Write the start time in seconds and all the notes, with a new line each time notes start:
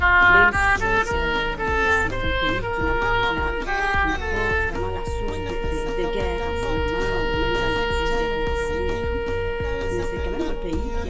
0.00 F4
0.51 G4
0.80 A4
1.05 A#4
1.57 A4
2.11 C5
2.62 A#4
3.66 G4
4.20 A4
4.73 A#4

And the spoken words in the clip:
même si euh, c'est un pays qui n'a pas vraiment la source de, guerre en ce moment, ou même dans les dix dernières années et tout, mais c'est quand même un pays qui